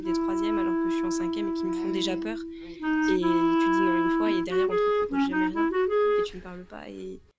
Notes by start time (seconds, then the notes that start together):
0.00 E4
2.79 D#4
3.19 E4
4.48 F#4
4.68 G#4
5.09 C#4
5.29 D#4
5.53 E4
5.71 F#4
5.87 G#4